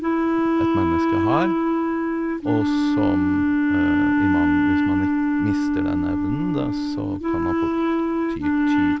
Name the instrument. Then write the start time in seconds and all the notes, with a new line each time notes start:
clarinet
0.00 E4
2.41 D4
7.21 E4
8.38 D4